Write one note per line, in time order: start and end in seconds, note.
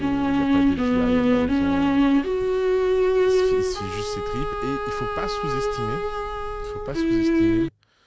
0.00 0.75 C#4
0.77 1.48 B3
1.48 2.23 C#4
2.24 3.74 F#4
3.74 6.93 G#4
6.94 7.68 E4